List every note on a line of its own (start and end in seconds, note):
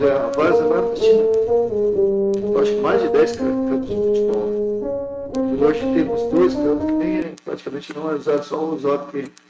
0.00 0.45 C#4
0.49 0.97 A#3
0.99 1.47 A3
1.47 1.68 A#3
1.68 1.92 G#3
1.94 2.41 G3
2.41 2.89 G#3
2.89 3.38 A#3
3.38 3.87 C4
3.88 4.81 G#3
4.81 5.30 C#4
5.33 5.57 C4
5.61 5.80 A#3
5.80 6.04 C4
6.06 6.30 A#3
6.30 6.54 C4
6.54 6.78 D4
6.79 7.22 D#4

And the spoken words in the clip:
É, a Vaza lá tinha, eu acho que mais de 10 ca- campos de futebol. Hoje temos dois campos que nem é, praticamente não é usado, só o usado que,